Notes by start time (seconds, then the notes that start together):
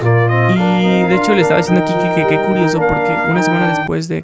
0.00 A#2 A#3 F4 D5
0.28 C4 D#5
0.56 A#3 D4 A#4 F5
0.82 C4 D#4
1.10 D4 F4
1.37 A#3 D4
1.66 D#3 D#4 G5
1.92 F3
2.22 G3
2.50 D#3
2.73 A#3 D4
2.80 F5
3.32 D#3 D#4 G5
3.58 D4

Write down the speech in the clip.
Y de hecho le estaba diciendo aquí que qué curioso porque una semana después de